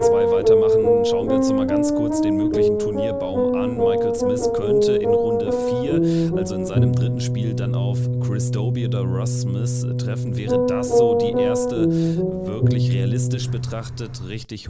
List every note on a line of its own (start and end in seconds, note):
0.00 0.41 A#3
0.41 0.83 A3
0.83 1.25 A#3
1.27 1.68 C4
1.68 2.09 D4
2.09 2.51 D#4
2.52 2.94 G#3
2.94 3.34 C#4
3.34 3.76 B3
3.78 4.19 A#3
4.19 4.40 B3
4.40 4.61 A#3
4.61 5.03 G#3
5.03 5.45 A#3
5.46 5.88 B3
5.89 6.31 E3
6.31 6.73 F#3
6.74 10.47 B2
10.47 10.89 B3
10.90 11.32 A#3
11.33 11.75 B3
11.75 12.15 E3
12.15 12.57 F#3
12.61 13.45 B2